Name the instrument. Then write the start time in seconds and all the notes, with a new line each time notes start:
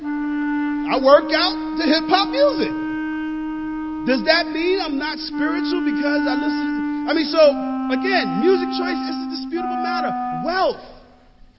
clarinet
0.00 D4
1.09 D#4
5.29 D4
7.42 C4
9.52 B3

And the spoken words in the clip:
I work out to hip hop music. Does that mean I'm not spiritual because I listen? I mean, so again, music choice is a disputable matter. Wealth,